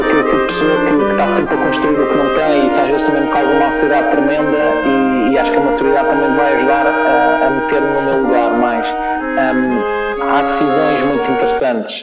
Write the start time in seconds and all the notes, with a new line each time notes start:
0.00 C4 D#4 D5 D#5
0.23 G4 C5
0.47 F3 G#4 D5
0.73 D4
0.96 G3 G4 B4
1.23 F4
1.44 C3 D#4 G4 C5
1.92 C4 G4 C5 D#5
2.41 D4 F4 F5
2.67 A#4
2.89 D#4 G5
3.38 D#3
3.87 D#4
4.10 D4
4.36 C4 C5
4.59 A#3
4.81 G#3 F5
5.32 A#3 D4 A#4
5.80 D#3 D#4 G5
7.73 D#4
8.21 D4 F4 F5
8.70 D#4 F#5
9.18 C4 G#4 G#5
9.67 G#3 G#4 C5
10.16 C#4 C#5 F5
10.67 C4
11.12 A#3 A#4 F#5